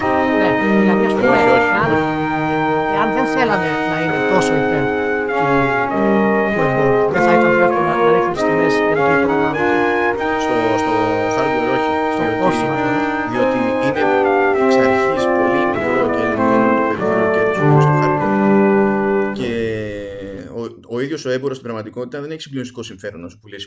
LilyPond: <<
  \new Staff \with { instrumentName = "trumpet" } { \time 4/4 \tempo 4 = 99 dis''2 f''4 g''4~ | g''4.~ g''16 fis''2~ fis''16~ | fis''8. f''4 dis''2 f''16~ | f''8. cis''4 dis''4 f''8 fis''8 gis''16~ |
gis''8. g''2.~ g''16~ | g''2 gis''4 g''8 f''8 | e''4 d''4 e''8 d''8 c''4 | d''4~ d''16 c''8. b'2 | }
  \new Staff \with { instrumentName = "horn" } { \time 4/4 g'8 gis'8 ais'2.~ | ais'2~ ais'8. gis'4~ gis'16~ | gis'4.~ gis'16 ais'4 gis'4 c''16~ | c''8. ais'4 gis'2 ais'16~ |
ais'1~ | ais'2 c''4 g'4~ | g'4 f'4 e'2 | a'4 g'8 fis'8 g'2 | }
  \new Staff \with { instrumentName = "saxophone" } { \time 4/4 dis'2 d'4 dis'4~ | dis'1~ | dis'8. cis'2 c'4 f'16~ | f'4.~ f'16 dis'4 cis'8 dis'8 f'16~ |
f'8. dis'2.~ dis'16~ | dis'2. d'4 | c'2 b4 c'4 | a4 d'2. | }
  \new Staff \with { instrumentName = "double bass" } { \time 4/4 c'4 g4 ais4 dis4~ | dis4.~ dis16 dis'4 c'4~ c'16~ | c'8. cis'4 g4 gis4 a16~ | a8. ais4 c'4 cis'4 d'16~ |
d'8. dis'2.~ dis'16~ | dis'4 d'4 c'4 b4 | c'2 gis4 a4 | fis4 d4 g2 | }
>>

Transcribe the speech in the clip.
Ναι, δηλαδή ας πούμε. Όχι, όχι, εάν, όχι. Ε, εάν δεν θέλανε να είναι τόσο υπέρ του, του, του εμπόρου, δεν θα ήταν πιο εύκολο να, να ρίξουν τις τιμές για τον τελικό καταναλωτή; Στο, στο hardware όχι. Στο, διότι, όχι στο hardware. Ε. Διότι είναι εξ αρχής πολύ μικρό και ελεγχόμενο το περιθώριο κέρδους που μένει στο hardware και ο, ο ίδιος ο έμπορο στην πραγματικότητα δεν έχει συγκλονιστικό συμφέρον να σου πουλήσει